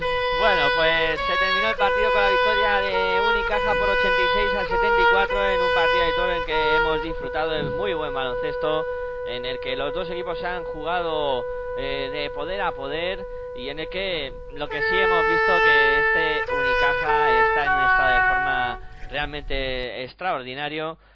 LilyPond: \new Staff \with { instrumentName = "oboe" } { \time 4/4 \tempo 4 = 102 b'2 cis''4 b'4~ | b'4 ais'4 b'2 | ais'4 b'2 ais'4 | b'1~ |
b'1~ | b'1~ | b'4 a'2. | b'4 a'4 fis'2 | }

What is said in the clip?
Bueno, pues se terminó el partido con la victoria de Unicaja por 86 a 74 en un partido de toro en que hemos disfrutado de muy buen baloncesto, en el que los dos equipos se han jugado eh, de poder a poder y en el que lo que sí hemos visto que este Unicaja está en un estado de forma realmente extraordinario